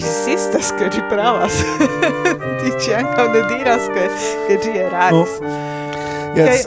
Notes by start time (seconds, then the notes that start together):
0.00 G3 A#3 D4 G4
0.58 D4 G4 A#4
1.17 F3 F4 A4 C5
1.49 D#3
1.78 D3 B4 D5
2.38 C3 G4 C5 D#5
2.69 E5
2.87 D#5
3.00 D4 F4 D5 F5
3.59 G3 D4 A#4 E5
3.89 D5
4.18 A3 A4 E5
4.80 C#4
5.38 D3 D4 F#5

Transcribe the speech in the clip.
che ĝi pravas. Dici anche ne diras che che ĝi eraris. No. Yes.